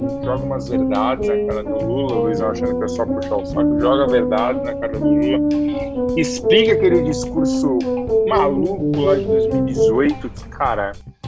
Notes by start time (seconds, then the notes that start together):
0.00 C#4
0.71 C4
1.17 G#3
1.65 C#4
2.13 A#3
2.58 B3
3.07 C#4
3.54 D4
4.04 B3
4.52 C#4
5.00 D4
5.71 C#4
5.95 B3
6.43 A3
6.88 B3
7.35 C4
7.83 B3
8.08 A3
8.31 G3
8.55 F#3
8.78 D3
9.03 G3
9.26 A3
9.50 C4
9.76 A3